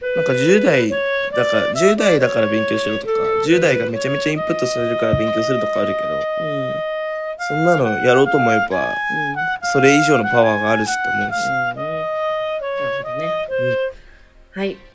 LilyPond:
\new Staff \with { instrumentName = "clarinet" } { \time 4/4 \tempo 4 = 138 b'2 cis''4 d''4 | e''8 d''8 cis''2 a'4 | b'4 cis''4 dis''2~ | dis''1~ |
dis''4 f''4 fis''4 f''4 | gis''4. fis''8 f''4. fis''8 | gis''4 fis''4 f''4 dis''4~ | dis''4 cis''4 dis''4 c''4 | }